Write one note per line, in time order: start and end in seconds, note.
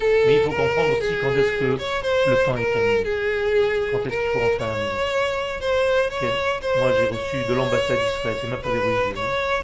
0.00 0.49 A4
0.49 1.00 A#4
1.00 1.76 G#4
1.78 2.02 C#5
2.02 2.53 C5
2.55 3.04 A#4
3.04 4.06 G#4
4.09 4.58 A#4
4.58 5.60 C#5
5.60 6.10 C5
6.10 6.61 C#5
6.61 7.12 C5
7.12 8.62 C#5
8.62 9.13 B4
9.15 9.62 C#5